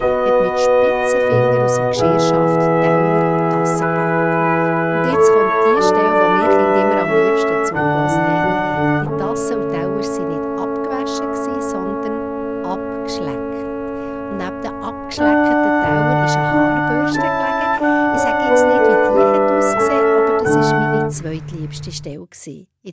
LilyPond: <<
  \new Staff \with { instrumentName = "trumpet" } { \time 4/4 \tempo 4 = 91 dis''2. e''4~ | e''4.~ e''16 b'2 cis''16~ | cis''8. d''4 e''2 fis''16~ | fis''4.~ fis''16 e''2~ e''16~ |
e''1~ | e''2. fis''4~ | fis''2 a''4 fis''4~ | fis''4 e''2 fis''4 | }
  \new Staff \with { instrumentName = "horn" } { \time 4/4 fis'2. gis'4~ | gis'2.~ gis'8. a'16~ | a'4.~ a'16 b'4 a'4~ a'16~ | a'1~ |
a'1~ | a'1~ | a'1 | b'2 a'2 | }
  \new Staff \with { instrumentName = "trombone" } { \time 4/4 b1~ | b4.~ b16 e'2~ e'16~ | e'8. d'2 cis'4 d'16~ | d'4.~ d'16 cis'2~ cis'16~ |
cis'1~ | cis'2. d'4~ | d'2 e'4 d'4~ | d'2 cis'4 a4 | }
  \new Staff \with { instrumentName = "tuba" } { \time 4/4 b2 b,4 e4~ | e2.~ e8. a16~ | a8. fis4 g4 a4 d16~ | d16 e8 fis8 d8 a2~ a16~ |
a1~ | a2. d'4 | d4 d'4 cis'4 d'8 cis'8 | b8 a8 g4 a4 d4 | }
>>